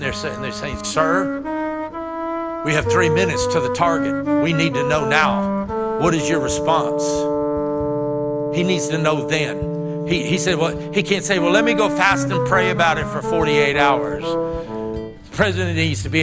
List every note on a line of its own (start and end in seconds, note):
0.01 0.93 G#3
0.93 1.40 C#4
1.43 1.90 D#4
1.91 2.83 E4
2.83 3.30 A#3
3.30 3.77 B3
3.78 4.24 C#4
4.24 4.48 D4
4.49 4.70 C#4
4.70 4.94 B3
4.96 5.19 A3
5.19 5.66 G3
5.67 6.13 A3
6.13 11.33 D3
11.34 12.05 D4
12.05 12.28 C#4
12.30 12.49 B3
12.49 12.73 A3
12.74 13.21 G#3
13.21 13.68 A3
13.71 14.19 D3
14.19 14.63 E3
14.63 15.11 A2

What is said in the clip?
there saying, they're saying, Sir, we have three minutes to the target. We need to know now. What is your response? He needs to know then. He, he said, Well, he can't say, Well, let me go fast and pray about it for 48 hours. The president needs to be